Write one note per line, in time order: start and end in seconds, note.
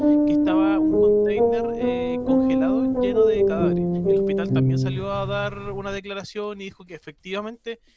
0.00 0.45 D4
0.45 0.90 D#4
0.91 1.36 G#3
1.36 1.80 A#3
1.80 2.25 B3
2.26 2.94 C4
2.94 3.13 B3
3.13 3.35 A3
3.35 3.58 G3
3.59 4.04 F3
4.04 4.49 G3
4.49 4.94 C3